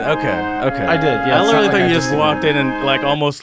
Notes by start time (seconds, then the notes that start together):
0.00 G#3 D#4 C5 G#5
0.34 F#5
0.64 C#3 C#4 G#4 F5
1.28 C#4
1.60 F#5
1.89 C4 D#4 G#5
2.53 G#3 C5